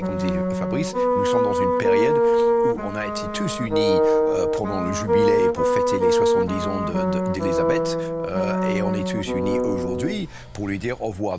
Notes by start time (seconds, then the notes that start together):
0.00 F#3
0.92 B3
1.82 A#3
2.76 G#3
3.69 D#3
4.62 G#3
5.06 A#3
5.55 B3
5.99 A#3
6.46 G#3
6.92 F#3
7.37 E3
8.33 F#3
9.23 B2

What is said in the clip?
Et comme dit Fabrice, nous sommes dans une période où on a été tous unis euh, pendant le jubilé pour fêter les 70 ans d'Elisabeth, de, de, euh, et on est tous unis aujourd'hui pour lui dire au revoir.